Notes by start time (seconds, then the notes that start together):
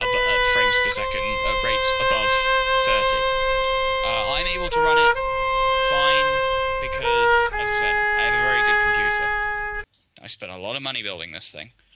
0.01 B4
0.95 C5
4.71 A#4
5.14 C5
7.02 A#4
7.51 G#4